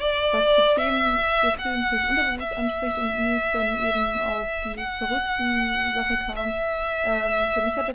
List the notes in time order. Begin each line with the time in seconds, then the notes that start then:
0.00 D5
0.77 E5
1.58 F#5
2.39 E5
4.77 F#5
6.36 E5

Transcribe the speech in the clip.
was für Themen der Film vielleicht unterbewusst anspricht und Nils dann eben auf die verrückten Sache kam. Ähm, für mich hat der